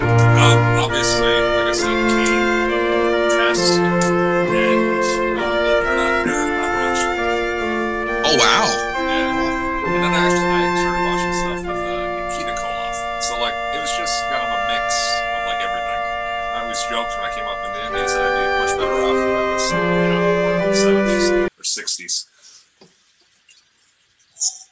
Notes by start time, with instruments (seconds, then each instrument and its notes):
0.00 double bass A#2, viola D4, trumpet F4, violin A#4
0.88 double bass A#3, viola F4, trumpet A#4, violin D5
1.78 double bass A3, trumpet C5, violin F5
2.67 double bass A#3, violin D5
3.12 trumpet A#4
3.55 double bass F3, trumpet A4, violin C5
4.48 double bass A3, trumpet C5
5.37 double bass A#3, trumpet A#4, violin D5
5.83 double bass C4, violin E5
6.26 double bass D4, trumpet A4, violin F5
6.74 double bass C4
7.16 double bass A#3, trumpet D5
7.60 double bass A3
8.05 double bass A#3, violin G5
8.93 double bass C4, viola E4, trumpet C5
9.84 double bass F3, viola F4, violin A5
11.63 double bass A#3, trumpet D5, violin F5
12.53 viola A#4
17.89 double bass B3, viola G4, violin G5
18.78 double bass C4, trumpet C5, violin D#5
19.69 double bass F3, viola G#4, violin D5
20.59 double bass G3, viola G4, trumpet B4
21.06 viola F4